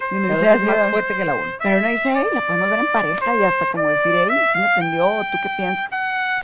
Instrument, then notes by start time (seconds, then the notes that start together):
trumpet
0.00 C5
1.59 E5
2.14 D5
3.20 C5
3.75 D5
4.29 E5
4.54 F5
4.81 G5
5.91 F#5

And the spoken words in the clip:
es más fuerte que la uno. Pero uno dice, hey, la podemos ver en pareja y hasta como decir, hey, sí me prendió, ¿tú qué piensas?